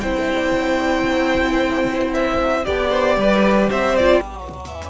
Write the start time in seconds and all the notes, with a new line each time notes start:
0.00 C4 E4 C5 G5
2.13 E5
2.64 B3 G4 D5
2.90 C5
3.17 G3 B4
3.69 C4 C5 E5
3.96 F4 D5